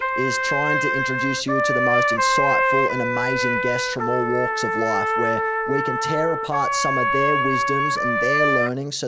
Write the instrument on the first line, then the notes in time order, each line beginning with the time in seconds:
trumpet
0.00 C5
1.47 D5
2.17 C5
2.88 B4
3.98 A4
6.51 C#5
7.96 D5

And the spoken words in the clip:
is trying to introduce you to the most insightful and amazing guests from all walks of life, where we can tear apart some of their wisdoms and their learnings so